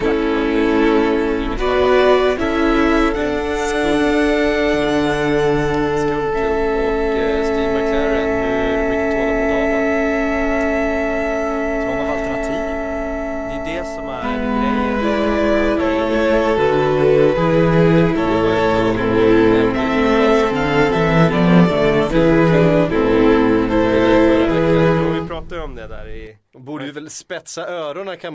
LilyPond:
<<
  \new Staff \with { instrumentName = "violin" } { \time 4/4 \tempo 4 = 76 a'2 d''4 e''4 | fis''1 | e''1~ | e''1~ |
e''2. d''4 | cis''4 b'2 cis''4 | a'4 e''4 f''8 e''8 d''4 | b'4 a'4 c''4 b'4 | }
  \new Staff \with { instrumentName = "violin" } { \time 4/4 e'2 b'4 a'4~ | a'1~ | a'1~ | a'1~ |
a'2 b'2 | a'2 gis'4 a'4 | e'4 a'2. | gis'4 e'4 a'4 gis'4 | }
  \new Staff \with { instrumentName = "viola" } { \time 4/4 cis'2 fis'4 e'4 | d'1 | cis'1~ | cis'1~ |
cis'2 b4 e'4~ | e'4 fis'4 e'2 | c'2. b8 a8 | e'8 d'8 c'4 e'2 | }
  \new Staff \with { instrumentName = "cello" } { \time 4/4 a2 b4 cis'4 | d'2 d2 | a1~ | a1~ |
a2 gis2 | a4 d4 e4 a,4~ | a,4 a4 d8 e8 f8 d8 | e4 a,2 e4 | }
>>